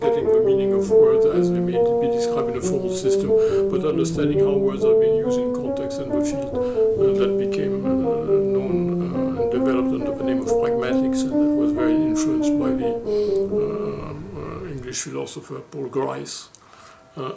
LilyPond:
\new Staff \with { instrumentName = "tuba" } { \time 4/4 \tempo 4 = 138 ais8 a8 g4 a4 f4 | ais2 fis4 g8 a8 | g8 fis8 e8 d8 g4 a4 | b4 cis'4 d'8 cis'8 b8 a8 |
g2 c'8 ais8 g4 | f4 c'8 ais8 c'4 cis'8 c'8 | ais4 c'4 d'4 dis'4~ | dis'8 d'8 c'8 ais8 gis8 g8 gis4 | }